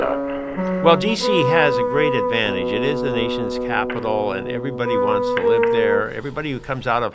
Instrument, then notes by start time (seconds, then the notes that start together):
bassoon
0.00 C#3
0.55 F#3
1.20 B3
2.42 B2
4.82 B3
5.40 A#3